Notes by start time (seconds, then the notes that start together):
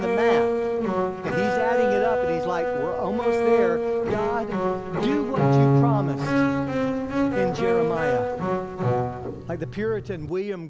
0.00 A#3
0.84 F#3
1.30 B3
3.21 A#3
4.09 G#3
4.52 F#3
4.99 G#3
5.37 C#3
6.24 C#4
6.67 C4
7.10 C#4
7.31 B3
7.57 A#3
7.96 B3
8.39 F#3
8.82 B2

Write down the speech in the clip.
the math. And he's adding it up. And he's like, We're almost there. God, do what you promised in Jeremiah. Like the Puritan William